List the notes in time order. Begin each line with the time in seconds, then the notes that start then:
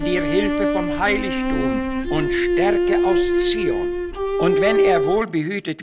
0.00 D4
1.03 C4
2.04 F4
4.14 G4